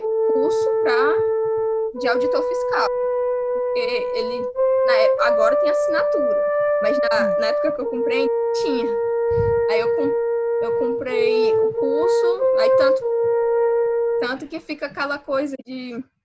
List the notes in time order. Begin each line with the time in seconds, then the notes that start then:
0.00 A4
1.94 B4
4.55 C5
5.17 D5
7.82 A#4
11.08 A4
11.73 A#4
12.38 C5
13.01 A#4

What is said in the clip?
curso para de auditor fiscal, porque ele na, agora tem assinatura, mas na, hum. na época que eu comprei ainda tinha. Aí eu, eu comprei o curso, aí tanto tanto que fica aquela coisa de